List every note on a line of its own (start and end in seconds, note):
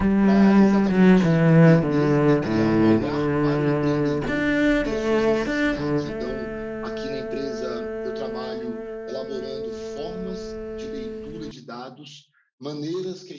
0.00 0.89 G3
0.89 1.20 F#3
1.23 1.82 E3
1.82 2.42 D3
2.45 3.00 A2
3.00 4.21 D3
4.27 4.85 D4
4.85 5.45 A3
5.46 5.76 D4
5.77 6.07 D3
6.07 11.51 A3